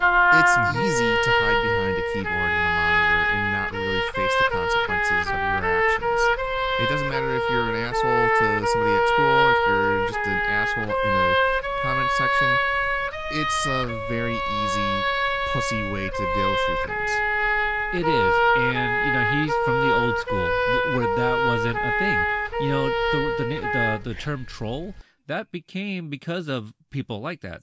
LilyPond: \new Staff \with { instrumentName = "oboe" } { \time 4/4 \tempo 4 = 80 f'4 ais'2 gis'4~ | gis'4 ais'8 c''8 ais'8 gis'8 g'8 a'8 | ais'8 c''4 ais'4 a'4 ais'8~ | ais'4. gis'4 c''4 cis''8~ |
cis''4. dis''4 cis''4.~ | cis''4. c''4 gis'4. | ais'4 gis'4 ais'4 b'4 | ais'4 gis'4 ais'4. gis'8 | }